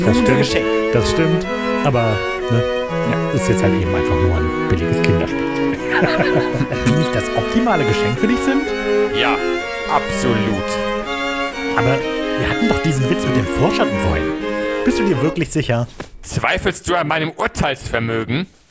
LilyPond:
<<
  \new Staff \with { instrumentName = "violin" } { \time 4/4 \tempo 4 = 125 b'4 cis''4 dis''4 e''4 | fis''4 dis''4 cis''2 | b'4 fis'4 gis'4 ais'4 | b'2 dis''2 |
f''4 fis''2 f''4~ | f''4 dis''2 f''4 | fis''8 f''8 dis''4 f''4 dis''4 | cis''2 c''4 ais'8 c''16 cis''16 | }
  \new Staff \with { instrumentName = "violin" } { \time 4/4 fis'8 gis'8 a'2 b'4 | cis''4 b'2 ais'4 | fis'2 e'2 | dis'2 fis'2 |
gis'4 fis'4 gis'2 | cis''2 c''4 cis''4 | ais'4. gis'2 fis'8 | f'4 ais'8 g'8 gis'2 | }
  \new Staff \with { instrumentName = "viola" } { \time 4/4 dis'4 e'4 fis'4 b4 | fis'2 gis'4 fis'8 e'8 | dis'4 b2 cis'4 | fis2 b2~ |
b4 cis'4 gis4 cis'8 f'8 | ais'2 gis'2 | cis'4 dis'4. cis'8 c'4 | cis'4 dis'2 f'8 cis'8 | }
  \new Staff \with { instrumentName = "cello" } { \time 4/4 b4 a4 gis8 fis8 gis4 | ais4 b4 e4 fis4 | b,4 dis4 e4 cis4 | b,2 b4 a4 |
gis4 ais4 c'4 cis'8 c'8 | ais8 gis8 g4 gis4 cis'4 | ais4 c'4 cis'4 gis4 | ais8 gis8 g8 dis8 gis8 ais8 cis'8 ais8 | }
>>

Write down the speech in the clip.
nur Das unser stimmt. Geschenk. Das stimmt. Aber, ne? Ja. Ist jetzt halt eben einfach nur ein billiges Kinderspielzeug. die nicht das optimale Geschenk für dich sind? Ja, absolut. Aber wir hatten doch diesen Witz mit dem Vorschatten vorhin. Bist du dir wirklich sicher? Zweifelst du an meinem Urteilsvermögen?